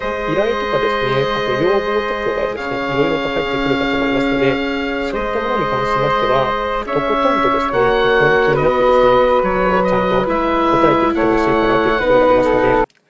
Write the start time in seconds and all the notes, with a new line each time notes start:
0.00 G#3 G#4 C5 D#5
2.56 C#3 C#5 F5
3.43 C#4
5.12 G#3 C5 D#5
6.85 C#4 C#5 E5
7.71 A#3 F#4 F#5
8.54 B3 B4 D#5
9.42 F#3 C#5
9.83 D#5
10.26 G#3 E4 E5
11.14 A3 C#5 F#5
11.99 B3 D#4 B4
12.44 A4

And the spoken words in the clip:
依頼とかですね、あと要望とかがですね、いろいろと入ってくるかと思いますので、そういったものに関しましては、とことんとですね、まあ、本気になってですね、あのちゃんと答えていってほしいかなというところがありますので、